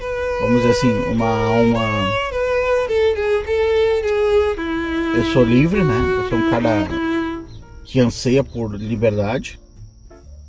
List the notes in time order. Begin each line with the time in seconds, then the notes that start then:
0.00 B4
1.18 A#4
1.74 C#5
2.31 B4
2.88 A4
3.15 G#4
3.46 A4
4.02 G#4
4.57 E4
5.73 F#4
6.30 E4
6.60 D#4
6.89 E4